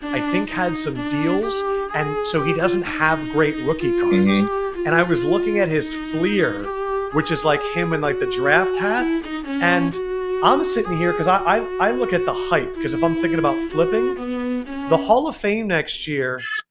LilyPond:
\new Staff \with { instrumentName = "viola" } { \time 4/4 \tempo 4 = 127 d'4 dis'4 d'4 g'4 | gis'4 g'8 f'8 dis'2 | f'4 g'4 f'2 | dis'2 g'4 gis'4~ |
gis'4 fis'2 e'8 dis'8 | cis'4 fis'2 gis'4 | fis'2. e'4~ | e'4 fis'4 b4 cis'4 | }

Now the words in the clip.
i think had some deals and so he doesn't have great rookie cards Mhm. and I was looking at his Fleer, which is like him in like the draft hat, and I'm sitting here because I, I I look at the hype because if I'm thinking about flipping, the Hall of Fame next year